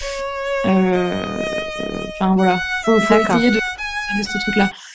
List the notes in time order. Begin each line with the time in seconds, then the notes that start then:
0.01 C#5
0.92 D#5
2.38 F#5
2.83 E5
3.29 F#5
3.78 G#5
4.25 F#5